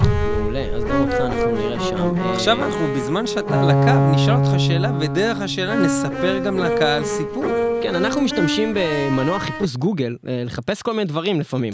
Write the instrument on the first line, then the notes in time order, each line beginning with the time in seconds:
double bass
0.00 G#3
0.88 C#4
1.07 B3
1.32 A#3
1.54 G#3
1.77 F#3
1.97 F3
2.17 F#3
2.63 G#3
3.49 C#3
5.67 C#4
6.12 C4
6.59 A#3
7.00 G#3
7.46 A#3
7.90 C4
8.30 D4
8.74 D#4